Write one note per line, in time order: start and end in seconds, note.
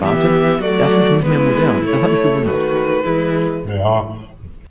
0.00 0.58 E3
0.00 0.62 B3
0.00 0.60 G4
0.00 0.61 E5
0.58 1.19 F#3
0.58 1.22 A3
0.58 1.20 F#4
0.58 1.22 D5
1.22 1.82 G#3
1.22 1.82 B3
1.22 2.44 E4
1.22 1.82 B4
1.82 2.42 A3
1.82 3.03 A3
1.82 2.45 C#5
2.42 3.03 D#3
2.42 3.04 F#4
2.42 3.67 B4
3.03 3.66 E3
3.03 3.64 G#3
3.03 3.64 E4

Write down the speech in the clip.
wartet, das ist nicht mehr modern. Das hat mich gewundert. Ja,